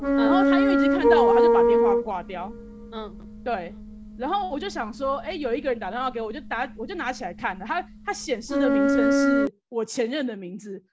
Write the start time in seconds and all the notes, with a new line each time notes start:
0.00 C#4
1.01 A#3
2.00 G#3
8.48 C#4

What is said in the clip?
嗯然后他因为已经看到我，他就把电话挂掉。嗯对，然后我就想说，哎，有一个人打电话给我，我就打，我就拿起来看了，他他显示的名称是我前任的名字。